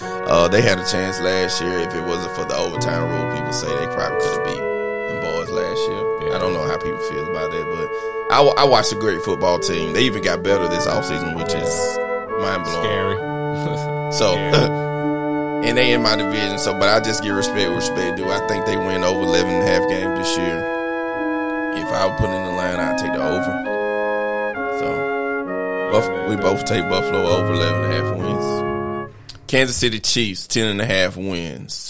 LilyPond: <<
  \new Staff \with { instrumentName = "trumpet" } { \time 4/4 \tempo 4 = 66 cis''2. b'4 | d''4 e''4 cis''2~ | cis''2.~ cis''8 d''8 | fis''8 e''4 cis''4 fis''4.~ |
fis''4. e''8 fis''4 gis''4 | a''2 gis''2 | a''4 gis''8 fis''8 gis''4 f''4 | dis''8 f''16 fis''16 f''4 dis''4 cis''4 | }
  \new Staff \with { instrumentName = "horn" } { \time 4/4 ais'2. fis'4 | b'2 a'2~ | a'1~ | a'8 b'4 a'2~ a'8~ |
a'2. b'4 | a'4 b'2. | cis''4 dis''4 c''4 gis'4 | ais'4 gis'4. fis'8 f'4 | }
  \new Staff \with { instrumentName = "trombone" } { \time 4/4 fis'2. d'4 | fis'4 e'2.~ | e'2.~ e'8 d'8 | cis'8 b4 e'4 d'4.~ |
d'1 | e'4 b4 e'2~ | e'4 dis'8 cis'8 dis'4 cis'4~ | cis'2 c'4 gis4 | }
  \new Staff \with { instrumentName = "tuba" } { \time 4/4 fis2. b,4 | b8 a8 gis4 a2~ | a2~ a8 g4 fis8~ | fis8 gis4 a4 d4.~ |
d8 d'4. cis'4 b4 | cis'4 dis'4 e'4~ e'16 dis'8. | cis'4 c'4 gis4 cis'4 | fis4 gis4 gis,4 cis4 | }
>>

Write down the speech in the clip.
Uh, they had a chance last year. If it wasn't for the overtime rule, people say they probably could have beat them boys last year. Yeah. I don't know how people feel about that, but I, I watched a great football team. They even got better this offseason, which is mind blowing. Scary. So, Scary. and they in my division. So, but I just give respect where respect due. I think they win over 11 and a half games this year. If I would put in the line, I'd take the over. So, Buff- they- we they- both take Buffalo over 11 and a half wins. Kansas City Chiefs, 10 and a half wins.